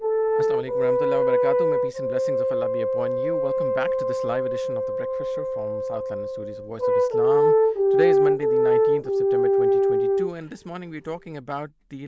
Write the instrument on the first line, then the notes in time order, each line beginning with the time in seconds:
horn
0.00 A4
0.67 B4
1.94 C5
6.79 B4
7.10 A4
7.75 G4
8.38 A4
9.04 G4